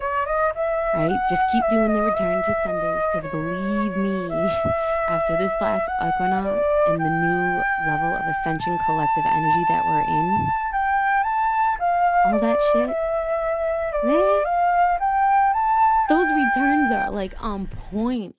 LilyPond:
\new Staff \with { instrumentName = "flute" } { \time 4/4 \tempo 4 = 112 cis''8 dis''8 e''4 fis''4 e''8 dis''8 | e''4 dis''4 cis''2 | e''2. fis''4 | d''4 g''2. |
a''1 | g''4 a''4 f''4 d''4 | e''2 d''4 f''4 | g''4 a''4 g''2 | }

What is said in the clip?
Right? Just keep doing the return to senders because believe me, after this last equinox and the new level of ascension collective energy that we're in, all that shit, man, those returns are like on point.